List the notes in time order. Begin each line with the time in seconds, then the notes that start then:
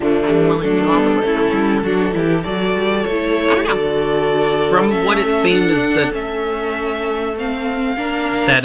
0.00 D3 F3 A3 D4
0.27 E3 G3
0.60 F#3 A3 D4 A4
0.92 G3 B3
1.21 A3 C#4 E4
1.52 G3
1.83 F#3 D4 F#4
2.12 E3 E4 G4
2.43 F#3 F#4 A4 D5
2.74 G3
3.04 A3 C#5
3.11 E4
3.67 D3 F#4 D5
4.89 A3 C#4 E5
5.50 D4 F#5
6.11 A3 C#4 E5
7.38 C4 F5
7.96 A#3 D4 A#4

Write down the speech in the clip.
I'm willing to do all the work on this young bull. I don't know. from what it seemed is that that